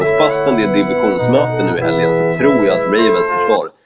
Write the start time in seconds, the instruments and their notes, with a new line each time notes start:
0.00 tuba A3, trombone E4, horn C#5, trumpet E5
0.30 trumpet F#5
0.60 tuba B3, horn B4
1.17 tuba B2, trombone D#4
1.50 horn A4
1.79 tuba E3, trombone B3, horn G#4, trumpet E5
2.36 tuba G#3, trombone E4, horn B4
2.96 tuba A3, horn A4, trumpet C5
3.28 trombone F4